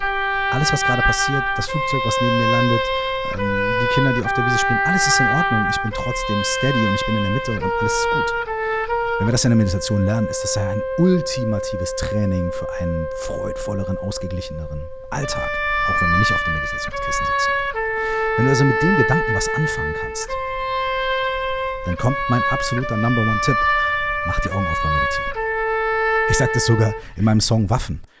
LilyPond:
\new Staff \with { instrumentName = "oboe" } { \time 4/4 \tempo 4 = 71 g'2 c''2 | b'4 g'2 c''4~ | c''4 ais'4 a'8 ais'8 c''4~ | c''1~ |
c''2 d''2 | cis''4 a'2. | c''2 cis''4 d''4~ | d''4 cis''4 a'2 | }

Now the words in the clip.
alles, was gerade passiert, das Flugzeug, was neben mir landet, ähm, die Kinder, die auf der Wiese spielen, alles ist in Ordnung. Ich bin trotzdem steady und ich bin in der Mitte und alles ist gut. Wenn wir das in der Meditation lernen, ist das ja ein ultimatives Training für einen freudvolleren, ausgeglicheneren Alltag, auch wenn wir nicht auf dem Meditationskissen sitzen. Wenn du also mit dem Gedanken was anfangen kannst, dann kommt mein absoluter Number One Tipp. Mach die Augen auf beim Meditieren. Ich sage das sogar in meinem Song Waffen.